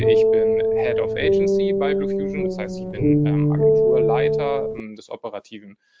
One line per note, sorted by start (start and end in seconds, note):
0.00 1.20 A3
1.22 2.36 G3
2.36 2.96 F#3
2.99 3.57 D3
3.57 4.77 A3